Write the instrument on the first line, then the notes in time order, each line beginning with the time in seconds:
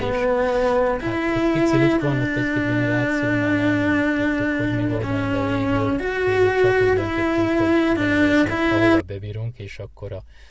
cello
0.00 B3
1.00 E4
2.00 D4
5.03 C#4
5.99 F#4
6.97 E4
7.96 D4
8.49 E4